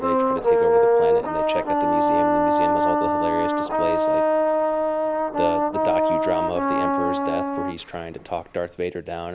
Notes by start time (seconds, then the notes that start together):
0.00 C4
0.41 A#3
1.25 D#4
1.65 D4
3.71 D#4
5.32 D4
5.72 D#4
6.53 C#4